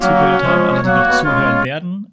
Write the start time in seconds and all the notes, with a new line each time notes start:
0.00 F#3 A#3 C#4 F#4
0.42 F3 G#3 C#5
0.82 F#3 A#3 F#4
1.07 B2
1.23 C#3 G#3 F4